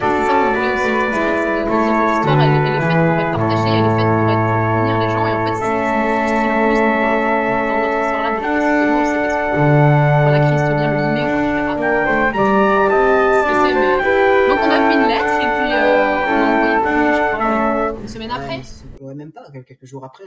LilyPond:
<<
  \new Staff \with { instrumentName = "trumpet" } { \time 4/4 \tempo 4 = 107 d''2. cis''4 | b'2 cis''2~ | cis''2 e''2~ | e''2. fis''4~ |
fis''1~ | fis''4 g''4 ais''4 a''4~ | a''4 g''2 fis''4 | g''2 fis''4 e''4 | }
  \new Staff \with { instrumentName = "flute" } { \time 4/4 a'4 b'2 a'4~ | a'4 gis'4 a'2~ | a'1~ | a'1~ |
a'1~ | a'4 ais'8 c''8 d''4 dis''4 | d''8 c''8 b'4 a'2 | b'4 a'2. | }
  \new Staff \with { instrumentName = "horn" } { \time 4/4 fis'2 e'2 | fis'4 e'2.~ | e'2 cis'2~ | cis'2. d'4~ |
d'1~ | d'2 g'2 | fis'4 g'4 e'4 d'4~ | d'4 e'4 d'4 cis'4 | }
  \new Staff \with { instrumentName = "double bass" } { \time 4/4 d'8 cis'8 b8 a8 gis4 a4 | d4 e4 a,2~ | a,2 a2~ | a2. d'4~ |
d'4 d2. | d'4 ais8 a8 g4 c'4 | d'4 e'4 cis'4 d'4 | b4 cis'4 d'4 a4 | }
>>